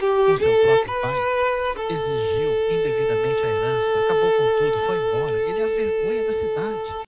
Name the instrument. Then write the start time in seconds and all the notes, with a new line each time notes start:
violin
0.00 G4
0.40 A4
0.87 B4
1.76 A4